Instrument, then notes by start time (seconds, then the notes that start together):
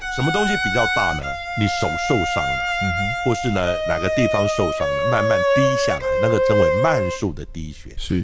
violin
0.00 F#5
1.23 F5
3.63 D#5
4.80 C#5
6.01 C5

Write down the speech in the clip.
什么东西比较大呢？你手受伤了，嗯哼，或是呢哪个地方受伤了，慢慢滴下来，那个称为慢速的滴血，是。